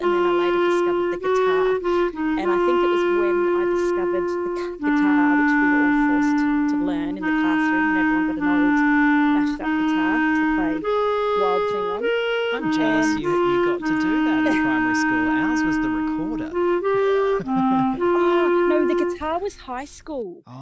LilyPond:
\new Staff \with { instrumentName = "clarinet" } { \time 4/4 \tempo 4 = 100 f'2 fis'4 f'8 dis'8 | f'1 | d'1 | dis'2 d'2 |
dis'2 gis'2 | ais'4 dis'4 f'4 dis'4~ | dis'2.~ dis'8 f'8 | g'4 c'4 f'2 | }